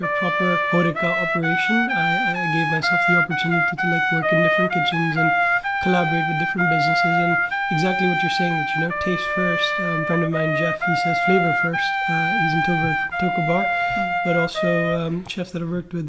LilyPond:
\new Staff \with { instrumentName = "trumpet" } { \time 4/4 \tempo 4 = 128 d''2 e''4 fis''4 | g''4 gis''4 f''4 fis''8 f''8 | fis''4 dis''4 f''8 gis''8 f''4 | g''2 f''2 |
g''2. d''4~ | d''2 dis''4 f''4~ | f''4 g''2. | f''2. dis''4 | }